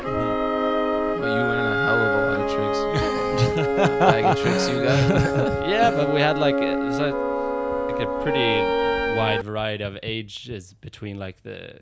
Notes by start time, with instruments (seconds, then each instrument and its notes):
0.00 bassoon C4, horn D#4, violin G#4, oboe D#5
1.17 bassoon C#4, horn C#4, oboe F5
2.37 bassoon G#3, oboe D#5
2.99 horn C4
3.53 bassoon C#3, horn C#4, oboe F5
5.91 bassoon C#4
7.09 bassoon B3
8.25 bassoon A#3, violin A#4, oboe G5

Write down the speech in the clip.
Mhm. Well, you learn a hell of a lot of tricks. that bag of tricks you got. yeah, but we had like uh, it was like, like a pretty wide variety of ages between like the